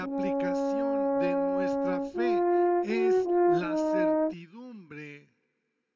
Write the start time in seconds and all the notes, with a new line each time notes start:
0.00 C#4
2.14 F4
2.88 F#4
3.24 F4
3.60 D#4